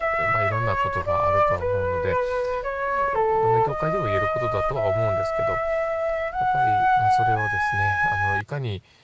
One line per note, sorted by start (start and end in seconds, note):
0.00 0.51 E5
0.51 1.03 C#5
1.05 1.58 D5
1.59 2.63 B4
2.63 3.14 C#5
3.14 3.67 A4
3.67 4.72 D#5
4.75 6.32 E5
6.32 7.36 F#5
7.36 8.41 G#5